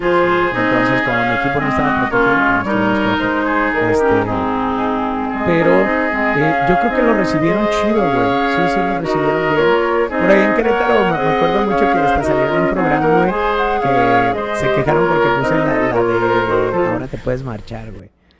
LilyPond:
<<
  \new Staff \with { instrumentName = "flute" } { \time 4/4 \tempo 4 = 113 c''4 dis''4 f''4 dis''4 | cis''2 c''4 ais'4 | gis'2 dis''2 | f''4 dis''2 f''4~ |
f''4 dis''4 cis''4 dis''4 | fis''2 f''4 dis''4 | fis''4 gis''8 fis''8 f''4 dis''4 | cis''4 dis''4 cis''8 c''4. | }
  \new Staff \with { instrumentName = "oboe" } { \time 4/4 gis'2.~ gis'8 fis'8 | f'4 ais'4. gis'4 g'8 | dis'2 gis'2~ | gis'2 c''4 cis''4~ |
cis''4 ais'2 gis'4 | cis''4 dis''4 cis''8 c''8 ais'4 | gis'8 ais'8 c''4 cis''4 c''4 | ais'4. a'8 ais'4. a'8 | }
  \new Staff \with { instrumentName = "clarinet" } { \time 4/4 f'4 dis'4 cis'4 c'4 | cis'4 dis'2~ dis'8 cis'8 | c'2~ c'8 cis'8 dis'8 c'8 | cis'4 dis'4 gis'2~ |
gis'4 fis'4 f'4 dis'4 | ais'4 gis'2 fis'8 f'8 | dis'4 gis'2~ gis'8 g'8 | f'4 dis'4 f'4 fis'8 f'16 dis'16 | }
  \new Staff \with { instrumentName = "bassoon" } { \time 4/4 f4 c'4 cis'4 gis4 | ais8 gis8 g4 gis4 dis4 | gis,2 gis8 ais8 c'8 gis8 | cis'4 c'4 gis4 cis'4~ |
cis'4 dis'4 ais4 c'4 | ais4 c'4 cis'4 dis'8 cis'8 | c'8 ais8 gis4 cis'4 gis4 | ais4 c'4 ais4 dis8 f8 | }
>>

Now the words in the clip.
Sí, mo. Entonces, como mi equipo no estaba protegido, pues nos tuvimos que bajar. Este, pero eh, yo creo que lo recibieron chido, güey. Sí, sí, lo recibieron bien. Por ahí en Querétaro me, acuerdo mucho que hasta salió en un programa, güey, que se quejaron porque puse la, la de ahora te puedes marchar, güey.